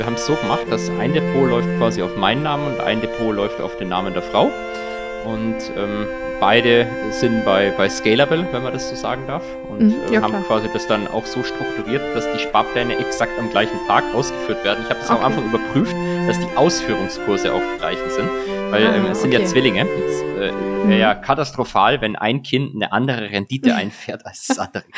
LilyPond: <<
  \new Staff \with { instrumentName = "violin" } { \time 4/4 \tempo 4 = 91 d''4 c''2 d''4~ | d''2 f''2 | g''1~ | g''2. a''4~ |
a''4 g''4 f''4 g''4 | a''2 g''2 | a''4 g''4 f''4 e''4 | d''4 c''2 b'4 | }
  \new Staff \with { instrumentName = "violin" } { \time 4/4 ais'4 a'2 ais'4~ | ais'2 c''2~ | c''1~ | c''1~ |
c''2 d''4 c''4~ | c''4 d''2 c''4~ | c''2~ c''8 b'8 c''4 | b'4 a'8 b'8 a'4 g'4 | }
  \new Staff \with { instrumentName = "viola" } { \time 4/4 f'1~ | f'1 | e'1~ | e'2. f'4~ |
f'4 g'4 a'4 g'4 | f'2. e'4 | f'4 e'4 f'4 g'4~ | g'8 fis'8 e'4 fis'4 d'4 | }
  \new Staff \with { instrumentName = "cello" } { \time 4/4 ais4 f2 ais4~ | ais2 a2 | c'1~ | c'2. f'4~ |
f'4 e'4 d'4 e'4 | f'8 e'8 d'8 c'8 ais4 c'4 | f4 c'4 d'4 c'4 | g4 a4 d4 g4 | }
>>